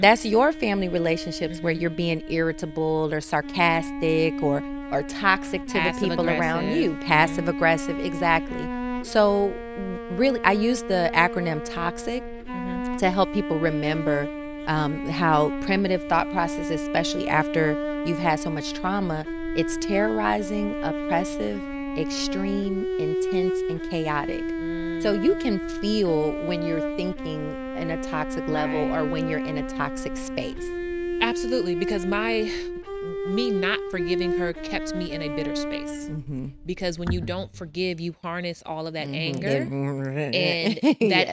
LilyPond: \new Staff \with { instrumentName = "viola" } { \time 4/4 \tempo 4 = 53 dis'2. cis'4~ | cis'4 b4 cis'4. b8 | ais2. b8 d'8~ | d'4 cis'4 d'2~ |
d'4 e'4 d'4 cis'4 | fis'4 e'2 d'4 | c'2. f'4~ | f'4 g'4 f'8 dis'8 d'4 | }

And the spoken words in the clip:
That's your family relationships where Mhm. you're being irritable or sarcastic or or toxic to the people around Passive-aggressive. you. Passive aggressive, exactly. So really, I use the acronym TOXIC Mm-hmm. to help people remember um, how primitive thought process, especially after you've had so much trauma, it's terrorizing, oppressive, extreme, intense, and chaotic. So you Mm. can feel when you're thinking in a toxic level Right. or when you're in a toxic space. absolutely because my me not forgiving her kept me in a bitter space Mm-hmm. because when you don't forgive you harness all of that anger and that yeah.